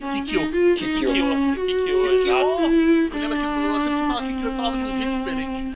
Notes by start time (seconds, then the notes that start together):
0.00 C#4
0.27 D#4
0.52 F4
0.79 D#4
1.05 C#4
1.55 F#4
2.57 E4
3.13 D4
4.17 C4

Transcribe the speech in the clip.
Kikyo. Kikyo. Kikyo, Kikyo, Kikyo. exato. Eu me lembro aqui do dublador, sempre que falava Kikyo, ele falava de um jeito diferente.